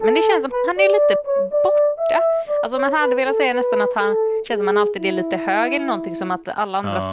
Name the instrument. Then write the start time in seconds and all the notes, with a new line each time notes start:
horn
0.00 A4
0.50 B4
0.77 D5
1.24 C#5
1.51 D5
1.97 E5
2.47 D5
2.73 C#5
2.99 B4
3.25 A4
3.50 B4
3.96 A4
4.49 G#4
4.96 E4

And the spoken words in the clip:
Men det känns som han är lite borta. Alltså man hade velat säga nästan att han känns som han alltid är lite hög eller någonting som att alla andra Ja.